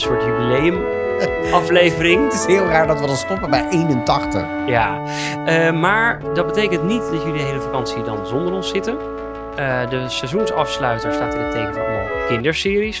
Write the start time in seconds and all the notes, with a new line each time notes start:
0.00 A3 C#4 E4 A4
0.69 G#3 B3 E5
1.03 F#4
1.35 E3 G#4
2.05 A3 E4 C#5
2.40 B3 D5
2.76 C#4 A4 E5
3.10 E4
3.44 D4 F#5
4.81 D3
6.20 A3 C#4 E5
9.65 C#4 E4
10.31 A3 A4 C#5
11.02 D4 D5 F#5
11.72 C#4 C#5 E5
12.06 G#4 B4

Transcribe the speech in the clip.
soort jubileum aflevering. het is heel raar dat we dan stoppen bij 81. Ja, Eh, maar dat betekent niet dat jullie de hele vakantie dan zonder ons zitten. Eh, de seizoensafsluiter staat in het teken van allemaal kinderseries